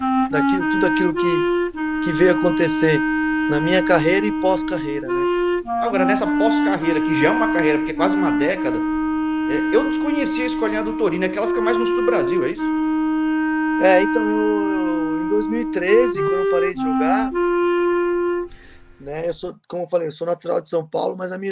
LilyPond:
\new Staff \with { instrumentName = "clarinet" } { \time 4/4 \tempo 4 = 104 c'8 cis'8 dis'4 f'4 dis'4~ | dis'1~ | dis'8. f'4 ais8 c'8 d'4 dis'16~ | dis'4.~ dis'16 d'4 dis'4~ dis'16~ |
dis'2.~ dis'8. f'16~ | f'4.~ f'16 dis'2~ dis'16~ | dis'2.~ dis'8 f'8 | g'4 c'4 f'2 | }